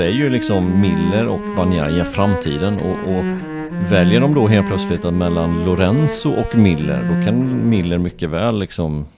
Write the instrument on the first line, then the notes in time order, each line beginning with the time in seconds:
cello
0.00 D#4
0.63 G3
1.24 G#3
1.82 C#4
2.13 B3
2.47 A#3
2.80 G#3
3.08 F#3
3.39 D#3
3.70 F3
4.33 G3
4.96 G#3
5.86 A3
6.17 A#3
6.80 F3
7.43 A#2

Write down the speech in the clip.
är ju liksom Miller och Banjaya framtiden och, och väljer de då helt plötsligt att mellan Lorenzo och Miller, då kan Miller mycket väl liksom